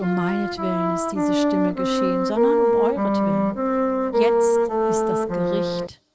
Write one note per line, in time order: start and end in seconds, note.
0.00 0.56 F4
0.56 1.14 E4
1.14 1.73 D4
1.75 2.34 C4
2.34 2.93 A#3
2.95 3.54 G3
3.55 4.12 C4
4.12 4.67 A#3
4.67 5.26 A3
5.28 5.87 F3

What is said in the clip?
um meinetwillen ist diese Stimme geschehen, sondern um euretwillen. Jetzt ist das Gericht